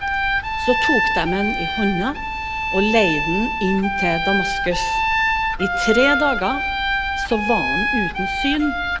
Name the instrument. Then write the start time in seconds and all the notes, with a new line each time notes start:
oboe
0.00 G5
0.42 A5
1.25 G5
2.14 A5
3.82 G5
4.71 A5
5.58 F5
6.42 G5
7.30 G#5
8.14 G5
8.59 F5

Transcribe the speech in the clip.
Så tok de ham i hånda og leide den inn til Damaskus. I tre dager så var han uten syn,